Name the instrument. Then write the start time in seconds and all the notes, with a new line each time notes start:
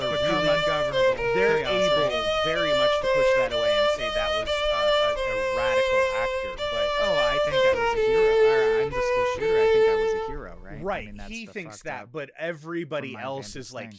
violin
0.00 D5
0.91 C5
1.16 A#4
1.65 D5
2.09 D#5
2.55 D5
3.01 C5
3.50 D5
3.98 D#5
4.46 D5
5.15 C5
6.57 D5
7.51 C5
7.74 A#4
7.95 A4
8.91 B4
9.39 A4